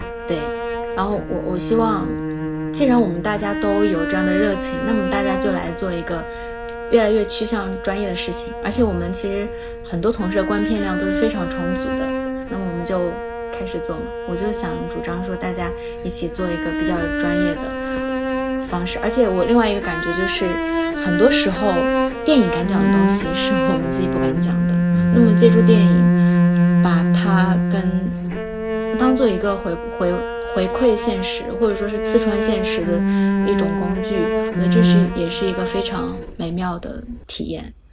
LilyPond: \new Staff \with { instrumentName = "cello" } { \time 4/4 \tempo 4 = 53 ais4 dis2 dis'8 d'8 | c'4 ais2.~ | ais4 dis'8 d'8 c'4 ais4~ | ais2~ ais8 dis'8 d'8 c'8~ |
c'8 ais4 f'8 e'8 d'8 c'8 ais8 | g8 c'8 c8 f2~ f8~ | f4 a4 ais2 | a4 g4 a8 f8 ais4 | }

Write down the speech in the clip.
对。然后我我希望，既然我们大家都有这样的热情，那么大家就来做一个越来越趋向专业的事情。而且我们其实很多同事的观片量都是非常充足的，那么我们就开始做嘛。我就想主张说，大家一起做一个比较专业的方式。而且我另外一个感觉就是，很多时候电影敢讲的东西是我们自己不敢讲的。嗯那么借助电影，把它跟当做一个回回回馈现实，或者说是刺穿现实的一种工具，我觉得这是也是一个非常美妙的体验。